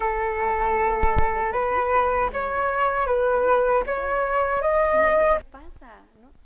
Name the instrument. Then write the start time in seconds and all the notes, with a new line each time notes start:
flute
0.00 A4
1.52 B4
2.33 C#5
3.06 B4
3.86 C#5
4.61 D#5